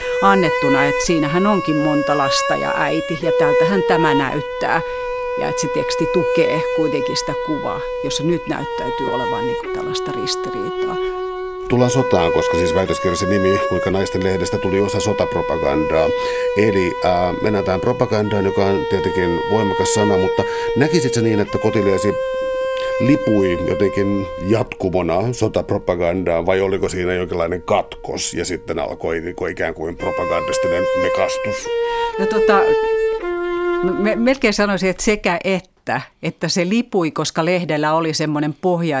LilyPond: \new Staff \with { instrumentName = "violin" } { \time 4/4 \tempo 4 = 56 b'4 cis''2 b'8 ais'8 | b'1 | ais'4 fis'2 b'4 | cis''4 b'2.~ |
b'4 ais'2. | c''2. ais'4~ | ais'1 | c''4. ais'8 a'4 f'4 | }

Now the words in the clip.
annettuna, että siinähän onkin monta lasta ja äiti ja tältähän tämä näyttää. Ja että se teksti tukee kuitenkin sitä kuvaa, jossa nyt näyttäytyy olevan niin tällaista ristiriitaa tullaan sotaan, koska siis väitöskirjassa nimi, kuinka naisten lehdestä tuli osa sotapropagandaa. Eli ää, mennään tähän propagandaan, joka on tietenkin voimakas sana, mutta näkisit se niin, että kotiliesi lipui jotenkin jatkumona sotapropagandaan vai oliko siinä jonkinlainen katkos ja sitten alkoi niin ikään kuin propagandistinen mekastus? No tota, me, melkein sanoisin, että sekä että että, että se lipui, koska lehdellä oli semmoinen pohja,